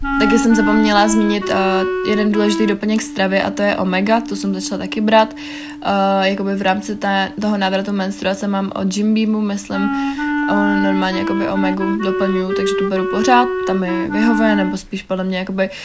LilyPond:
\new Staff \with { instrumentName = "clarinet" } { \time 4/4 \tempo 4 = 130 cis'4 d'4 e'4 fis'4~ | fis'4 e'4 d'2~ | d'1~ | d'1~ |
d'1~ | d'4 cis'4 d'2 | e'4 d'8 e'8 fis'4 g'4 | fis'2 e'8 d'4. | }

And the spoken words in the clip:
Taky jsem zapomněla zmínit uh, jeden důležitý doplněk stravy a to je omega, tu jsem začala taky brát. Uh, jakoby v rámci té, toho návratu menstruace mám od Jim Beamu, myslím, uh, normálně jakoby omegu doplňuju, takže tu beru pořád, tam mi vyhovuje, nebo spíš podle mě jakoby